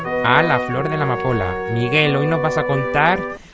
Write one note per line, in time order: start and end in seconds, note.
0.00 0.71 B3
0.00 2.69 F#4
0.00 0.67 B4
0.00 0.69 D#5
0.69 2.01 F#3
0.69 2.02 A#4
0.69 2.02 C#5
2.01 3.34 B3
2.01 3.35 B4
2.01 3.37 D5
2.69 3.35 G4